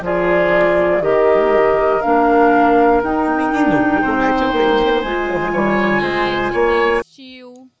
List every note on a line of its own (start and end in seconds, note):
0.00 1.00 F3
0.00 1.01 F4
0.00 1.03 G#4
0.00 1.02 D5
1.01 2.01 D#3
1.01 2.01 G4
1.01 4.01 A#4
1.01 2.01 D#5
2.01 3.02 A#3
2.01 3.02 D4
2.01 3.01 F5
3.02 3.52 D#4
3.02 5.04 D#4
3.02 5.00 G5
3.52 4.02 D4
4.01 4.52 C4
4.01 5.51 C5
4.52 5.02 A#3
5.00 5.53 G#3
5.00 7.02 F4
5.00 7.00 G#5
5.52 6.01 G3
5.52 6.02 C#5
6.01 6.51 G#3
6.01 6.52 C5
6.52 7.02 A#3
6.52 7.02 C#5